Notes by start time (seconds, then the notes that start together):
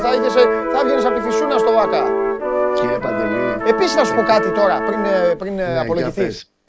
0.00 A3 E4 A4 C#5
0.61 E4 G#4 B4
1.20 A3 A4 C#5
1.81 G4
2.39 B3 D4 F#4 D5
3.00 G#3 E4 B4 E5
3.30 D5
3.59 A3 A4 C#5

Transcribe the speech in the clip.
Θα, θα έβγαινε από τη φυσούνα στο ΒΑΚΑ. Κύριε Παντελή. Επίσης να σου πω κάτι τώρα πριν, ε, πριν ναι, απολογηθείς.